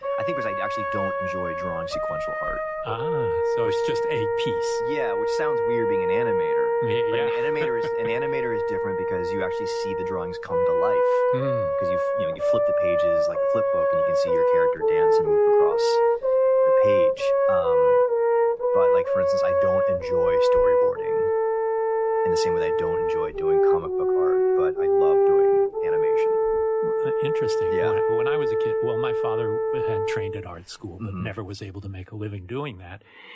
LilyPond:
\new Staff \with { instrumentName = "horn" } { \time 4/4 \tempo 4 = 63 cis''2 dis''4 ais'4~ | ais'1~ | ais'2. b'4 | cis''4 d''4 cis''4 b'8 a'8 |
gis'8 ais'8 c''4 cis''8 b'8 ais'8 b'8 | cis''4 b'4 a'2~ | a'8 g'8 fis'4 g'4 a'4~ | a'1 | }